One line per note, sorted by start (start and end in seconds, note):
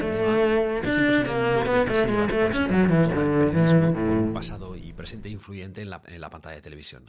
0.00 0.83 A3
0.84 1.25 D4
1.25 1.66 A#3
1.66 1.86 B3
1.88 2.08 A3
2.08 2.29 G#3
2.30 2.51 A3
2.52 2.69 C#4
2.69 2.89 F#3
2.89 3.10 E3
3.14 3.53 D3
3.53 3.94 E3
3.94 4.35 A2